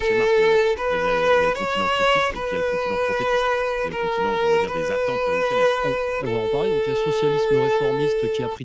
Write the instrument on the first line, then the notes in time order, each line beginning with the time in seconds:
violin
0.00 A4
0.77 B4
1.54 C#5
2.34 B4
3.91 A#4
4.68 B4
6.25 A4